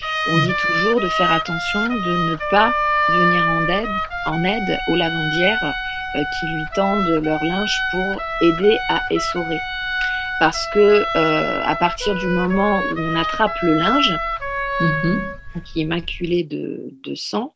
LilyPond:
\new Staff \with { instrumentName = "oboe" } { \time 4/4 \tempo 4 = 125 dis''4 d''4 dis''4 f''4 | dis''4 d''2. | dis''8 f''8 fis''2.~ | fis''2 e''4 fis''4~ |
fis''4 e''4 fis''4 e''8 fis''8~ | fis''2 e''2~ | e''4 b'4 cis''4 dis''4 | e''2 cis''2 | }